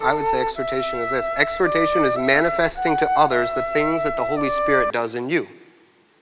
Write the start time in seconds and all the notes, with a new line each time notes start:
0.00 A4
0.55 E5
1.63 D5
2.15 E5
2.74 F#5
3.29 E5
4.36 D5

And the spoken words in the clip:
I would say exhortation is this. Exhortation is manifesting to others the things that the Holy Spirit does in you.